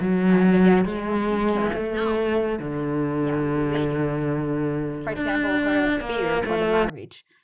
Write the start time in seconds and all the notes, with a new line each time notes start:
0.00 F#3
0.85 G#3
1.73 A3
2.59 D3
5.16 D4
6.00 A#3
6.45 A3